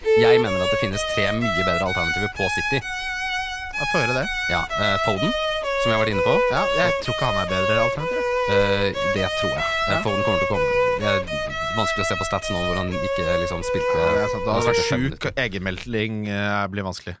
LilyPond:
\new Staff \with { instrumentName = "violin" } { \time 4/4 \tempo 4 = 128 a'4 cis''4 dis''4 e''4 | fis''4 gis''4 fis''2 | gis''4 fis''4 e''4 dis''4 | cis''4 b'4 cis''4 dis''4 |
cis''4 b'2 cis''8 dis''8~ | dis''8 e''4 cis''4 b'4 cis''8 | dis''8 e''2 dis''4 cis''8~ | cis''4 b'2 ais'4 | }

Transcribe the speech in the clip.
jeg mener at det finnes tre mye bedre alternativer på City. Få høre det. Ja, eh, Foden, som vi har vært inne på. Ja, jeg tror ikke han er bedre alternativ. jeg. eh, det tror jeg. Ja. Foden kommer til å komme Det er vanskelig å se på stats nå hvor han ikke liksom spilte Ja, det er sant. Du hadde vært sjuk, egenmelding uh, blir vanskelig.